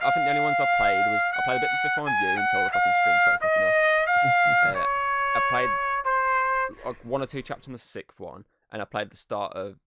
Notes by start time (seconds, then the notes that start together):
0.00 F5
1.32 F#5
2.05 G#5
2.37 F#5
2.72 F5
3.40 D#5
4.06 F5
4.74 C#5
6.04 C5